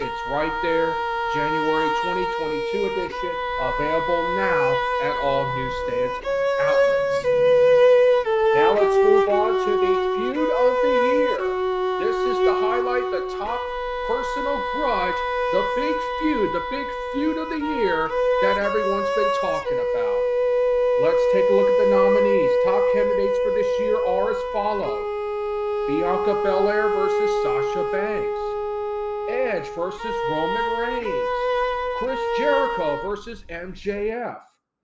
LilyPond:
\new Staff \with { instrumentName = "violin" } { \time 4/4 \tempo 4 = 58 ais'2. b'4~ | b'2 cis''4 b'4 | a'8 g'8 fis'4 b'4 fis'4~ | fis'4 b'2.~ |
b'4 ais'8 b'8 cis''4 b'4~ | b'1 | gis'1~ | gis'4 ais'4 b'4 ais'4 | }